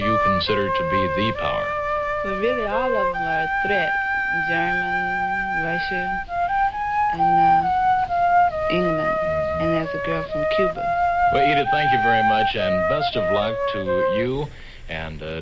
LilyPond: \new Staff \with { instrumentName = "flute" } { \time 4/4 \tempo 4 = 134 d''4 c''2 d''4~ | d''2 c''4 g''4~ | g''1~ | g''2 f''8 g''8 gis''4 |
g''4 fis''4 f''4 dis''4~ | dis''2 cis''4 dis''4 | f''2 g''2 | dis''4 f''16 dis''8. cis''4 c''4 | }